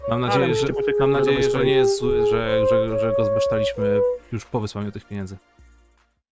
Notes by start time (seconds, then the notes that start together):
0.00 C#5
0.28 B4
0.47 A4
0.70 G#4
1.58 G4
1.98 G#4
2.44 C5
2.87 C#5
3.76 B4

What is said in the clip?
Mam nadzieję, że, mam nadzieję że nie jest zły, że, że, że go zbesztaliśmy już po wysłaniu tych pieniędzy.